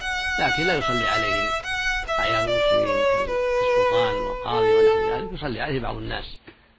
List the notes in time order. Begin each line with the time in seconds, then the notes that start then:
0.00 F#5
0.80 E5
1.63 F#5
2.07 E5
2.46 D5
2.85 C#5
3.27 B4
4.48 A4